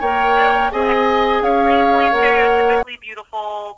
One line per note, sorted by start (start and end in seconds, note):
0.00 0.71 A#3
0.00 0.71 A#4
0.00 0.71 C#5
0.00 0.71 G5
0.71 1.41 C4
0.71 2.11 G#4
0.71 1.42 D#5
0.71 1.42 G#5
1.41 2.11 C#4
1.41 2.83 C#5
1.41 2.12 F5
2.11 2.83 A#3
2.11 2.82 A#4
2.11 2.83 F#5